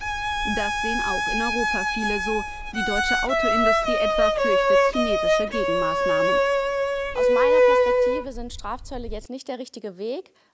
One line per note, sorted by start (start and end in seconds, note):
0.00 2.73 G#5
2.73 3.28 F#5
3.29 3.84 E5
3.84 4.37 D#5
4.37 4.92 C#5
4.93 5.48 D#5
5.51 7.15 C#5
7.15 8.25 B4